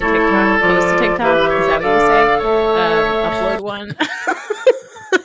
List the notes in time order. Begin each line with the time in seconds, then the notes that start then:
0.00 A3 E4 A4 C#5
0.29 G3
0.59 F3 F4 D5
1.20 E3 G4 B4 E5
1.49 C#5
1.79 D3 A4 D5 F5
2.38 A3 C#5 E5